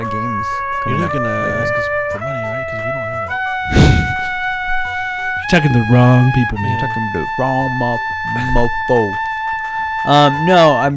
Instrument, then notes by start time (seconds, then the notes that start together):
trumpet
0.00 C#5
1.08 D5
2.20 E5
3.29 F#5
5.42 G#5
6.55 A5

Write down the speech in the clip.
of games. You're not gonna lately. ask us for money, right? Because we don't have that. You're talking to the wrong people, man. I'm talking to the wrong mo- mofo. Um, no, I'm